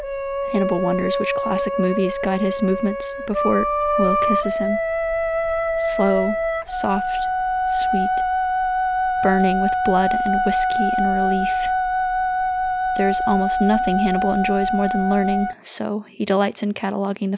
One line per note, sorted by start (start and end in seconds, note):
0.00 3.33 C#5
3.33 4.42 D5
4.42 6.64 E5
6.65 15.53 F#5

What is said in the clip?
Hannibal wonders which classic movies guide his movements before Will kisses him. Slow, soft, sweet, burning with blood and whiskey and relief. There is almost nothing Hannibal enjoys more than learning, so he delights in cataloging the